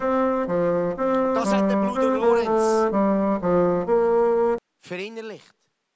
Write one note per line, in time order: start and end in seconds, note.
0.00 0.47 C4
0.47 0.95 F3
0.97 1.43 C4
1.43 1.92 G3
1.94 2.18 C4
2.20 2.44 A#3
2.44 2.91 A3
2.91 3.39 G3
3.41 3.86 F3
3.86 4.58 A#3